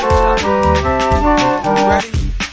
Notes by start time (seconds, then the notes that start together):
0.00 A3 F#4 C5 A5
0.40 G3 G4 B4 A#5
0.81 C4 E5 A5
1.20 D4 F#4 D5
1.39 C5
1.62 G3 D4 A#4 G5